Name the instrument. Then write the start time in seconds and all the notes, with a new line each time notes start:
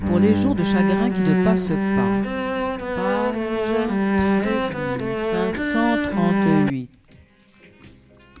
cello
0.01 G2
0.57 G3
1.10 F#3
1.70 G3
2.24 C4
2.79 B3
3.33 A3
3.88 G3
4.44 C4
4.72 B3
4.98 A3
5.56 D4
6.11 G3